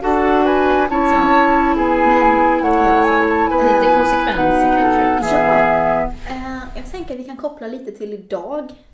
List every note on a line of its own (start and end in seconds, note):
0.00 0.89 D4
0.00 0.87 F#4
0.00 0.44 A4
0.00 0.45 F#5
0.44 0.88 B4
0.44 0.88 G#5
0.89 1.75 C#4
0.89 4.34 E4
0.89 1.76 C#5
0.89 1.76 A5
1.75 2.61 B3
1.75 2.62 G#4
1.75 2.62 G#5
2.61 3.48 A3
2.61 3.49 C#5
2.61 3.03 F#5
3.03 3.24 G#5
3.29 3.46 A5
3.46 4.35 B3
3.46 4.80 B4
3.46 4.33 G#5
4.34 5.21 B2
4.34 5.20 D#4
4.34 5.22 F#5
4.80 5.21 A4
5.21 6.08 E3
5.21 6.13 B3
5.21 6.08 G#4
5.21 6.09 E5